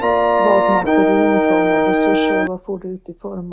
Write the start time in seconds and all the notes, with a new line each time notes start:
0.00 A#3 F4 D5 A#5
0.83 D#4 A#4 G5